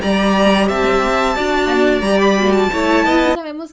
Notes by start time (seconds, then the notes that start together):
0.00 G3 G4 D5 A#5
0.68 C4 E5 A5
1.35 D4 F#4 D5
2.01 G3 G4 A#5
2.21 B5
2.36 F#4
2.52 A5
2.72 A3 E4 C#5
3.05 B3 D#5